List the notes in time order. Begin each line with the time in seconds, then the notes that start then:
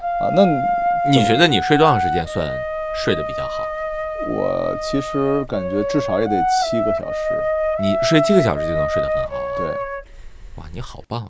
0.00 F5
1.47 F#5
2.23 D#5
5.49 C#5
6.25 F#5
6.62 E5
7.01 D#5
7.75 E5
8.52 D#5
9.29 C#5